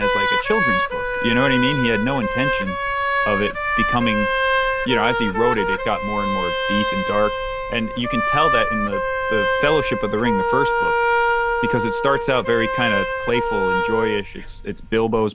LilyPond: \new Staff \with { instrumentName = "oboe" } { \time 4/4 \tempo 4 = 135 b'4 cis''4 b'2~ | b'4 c''4 cis''2 | d''4 c''2 ais'4 | a'8 ais'8 c''2.~ |
c''2 d''2 | c''2. ais'4~ | ais'1 | c''2 ais'2 | }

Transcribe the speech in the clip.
as like a children's book. You know what I mean? He had no intention of it becoming, you know, as he wrote it, it got more and more deep and dark. And you can tell that in the the Fellowship of the Ring, the first book, because it starts out very kind of playful and joyous. It's it's Bilbo's